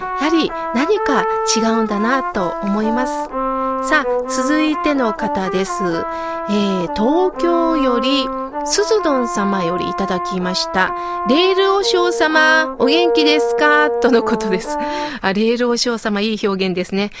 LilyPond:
\new Staff \with { instrumentName = "trombone" } { \time 4/4 \tempo 4 = 127 fis'4 e'4 a'2 | f'4 e'4 d'4 c'4~ | c'8 b8 c'4 f'8 e'8 d'8 g'8 | f'8 e'2 d'4 c'8~ |
c'2 d'8 e'8 f'4~ | f'2 e'4 f'4~ | f'4 ais4 c'4 ais4~ | ais2 a4 d'4 | }